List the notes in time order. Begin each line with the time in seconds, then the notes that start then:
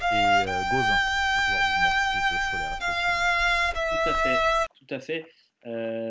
0.00 F5
0.46 G5
2.80 F5
3.74 E5